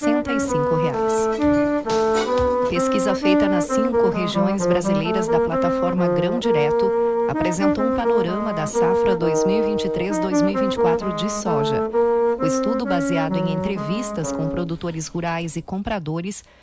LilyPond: \new Staff \with { instrumentName = "bassoon" } { \time 4/4 \tempo 4 = 131 d'8 cis'8 b4 a4 d'4 | a4 b4 c'4 d'4 | c'8 ais8 gis8 g8 f8 g8 a8 ais8 | c'4 f4 ais2 |
dis'8 d'8 c'8 ais8 gis4 ais4 | dis2 dis'8 d'8 c'8 ais8 | gis4 a4 ais4 c'4 | cis'4 fis4 gis4 cis4 | }